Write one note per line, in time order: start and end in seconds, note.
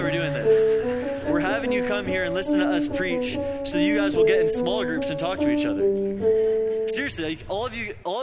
0.00 0.41 C#4
0.43 0.82 A3
0.82 1.02 B3
1.02 1.22 C#4
1.25 1.45 D4
1.47 1.63 C#4
1.63 2.04 B3
2.06 2.45 C#4
2.45 2.87 D4
2.89 3.09 C#4
3.09 3.30 B3
3.33 3.71 C#4
3.71 4.13 D4
4.13 4.54 A3
4.54 4.95 B3
4.95 5.36 C#4
5.37 5.78 D4
5.78 6.19 G3
6.20 7.03 A3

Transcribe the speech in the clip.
we're doing this we're having you come here and listen to us preach so you guys will get in small groups and talk to each other seriously like, all of you all